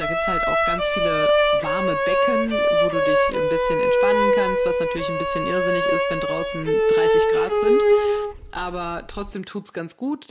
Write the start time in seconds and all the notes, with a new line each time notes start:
0.00 E5
0.78 D5
1.64 C#5
2.50 D5
2.91 C#5
3.32 B4
4.97 C#5
6.65 A4
7.48 G#4